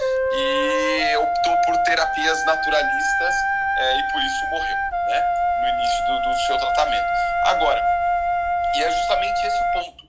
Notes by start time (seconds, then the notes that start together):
0.00 C5
0.98 F5
1.96 G5
4.90 F5